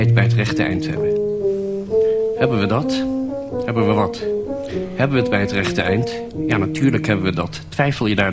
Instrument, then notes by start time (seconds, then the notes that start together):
tuba
0.00 A#2
0.46 D#3
0.94 G#3
1.39 G3
1.90 A3
2.36 A#3
2.81 C4
3.28 C#4
3.51 B3
3.75 A#3
4.19 G#3
4.46 C#4
4.72 F#3
5.15 B3
5.62 F3
5.85 A#3
6.34 D#3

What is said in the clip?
het bij het rechte eind hebben. Hebben we dat? Hebben we wat? Hebben we het bij het rechte eind? Ja, natuurlijk hebben we dat. Twijfel je daar